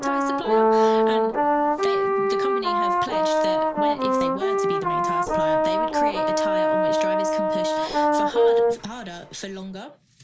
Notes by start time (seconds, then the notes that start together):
0.00 C#4
0.46 A3
1.35 D4
1.78 G4
2.64 F4
3.11 D#4
3.75 D4
3.97 C4
4.40 G4
4.83 F4
5.29 D#4
5.91 D4
6.14 D#4
7.92 D4
8.32 A#3